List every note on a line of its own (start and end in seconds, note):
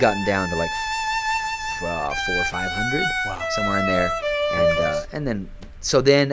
0.00 2.08 A5
2.10 2.52 G5
2.53 3.36 F#5
3.39 4.22 E5
4.22 5.05 D5